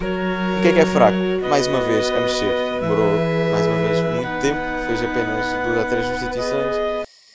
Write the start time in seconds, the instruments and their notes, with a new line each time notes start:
0.00 cello F#3, viola F#4, violin A#4, clarinet C#5
1.41 cello B3, violin B4, clarinet D#5
2.79 cello E3, viola G#4, clarinet E5
4.20 cello B3, viola D#4, clarinet F#5
6.36 viola G#4, clarinet D#5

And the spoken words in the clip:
Em que é que é fraco? Mais uma vez a mexer. Demorou mais uma vez muito tempo, fez apenas duas a três substituições,